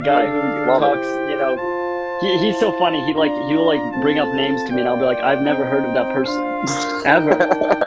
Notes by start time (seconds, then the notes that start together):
0.00 D4 D5 F5
0.07 A4
0.81 E4 G4 C5 G5
1.55 F4 A5
1.61 F4
2.33 E4
3.14 D4 D5 A#5
3.92 C4 A4 A5
4.69 A#3 D5 G5
5.43 C4 D#4 C5
6.24 D4 F4 F5
6.65 A#4
7.05 D#4 G5
7.43 D4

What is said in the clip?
guy who, who love it. talks, you know, he, he's so funny. He like, he'll like bring up names to me and I'll be like, I've never heard of that person ever.